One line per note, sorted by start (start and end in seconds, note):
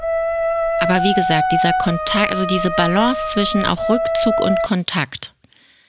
0.00 0.92 E5
0.92 1.85 F#5
1.85 3.72 D#5
3.76 4.66 E5